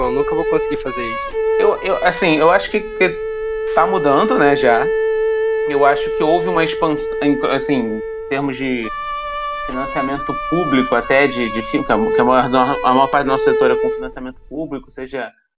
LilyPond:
\new Staff \with { instrumentName = "viola" } { \time 4/4 \tempo 4 = 136 a'2 cis''4 a'4 | b'2 a'2~ | a'1~ | a'1~ |
a'1 | d''2 cis''4 d''4~ | d''4 cis''2 a'4 | b'2 a'2 | }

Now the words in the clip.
eu nunca vou conseguir fazer isso. Eu, eu assim, eu acho que, que está mudando, né, já. Eu acho que houve uma expansão, assim, em termos de financiamento público até de, de filme, que, a, que a, maior, a maior parte do nosso setor é com financiamento público, seja